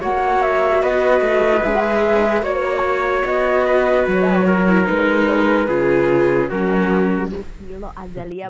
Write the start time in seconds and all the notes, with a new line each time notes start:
0.00 A#3 F#4 C#5 F#5
0.42 E5
0.82 B3 B4 D#5
1.20 A3
1.62 G#3 G#4 E5
2.42 A#3 F#4 C#5
3.24 B3 D#5
3.66 B4
4.07 F#3 C#5
4.46 A#4
4.68 E4
4.84 G#3 D#4 B4
5.68 C#3 F4 G#4
6.49 F#3 C#4 F#4 A#4